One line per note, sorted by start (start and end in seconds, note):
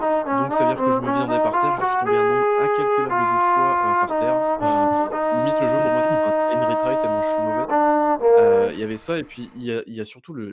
0.00 0.25 D#4
0.25 0.50 C#4
0.50 0.76 D#4
0.76 1.02 C4
1.04 1.27 C#4
1.27 1.53 D#4
1.53 1.78 F4
1.80 2.06 F#4
2.06 3.08 G#4
3.09 4.08 F4
4.08 4.59 D#4
4.59 5.10 D4
5.12 7.68 D#4
7.70 8.19 D4
8.19 8.70 A#3